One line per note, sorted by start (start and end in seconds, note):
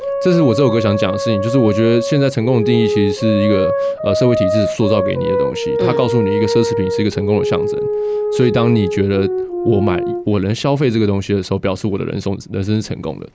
0.00 2.37 C#5
2.39 3.17 G#4
3.17 3.96 C#5
3.97 4.76 D#5
4.78 5.14 C#5
5.14 5.52 B4
5.52 7.09 A#4
7.11 9.09 G#4
9.11 9.48 F#4
9.48 10.27 F4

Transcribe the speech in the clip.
这是我这首歌想讲的事情，就是我觉得现在成功的定义其实是一个呃社会体制塑造给你的东西，它告诉你一个奢侈品是一个成功的象征，所以当你觉得我买我能消费这个东西的时候，表示我的人生人生是成功的。